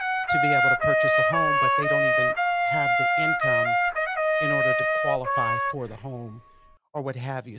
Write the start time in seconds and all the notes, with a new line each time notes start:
0.00 F#5
0.27 F5
0.80 D#5
1.32 C#5
1.81 D#5
2.36 F5
3.40 D#5
3.65 F5
3.95 D#5
4.06 F#5
4.16 D#5
5.24 C#5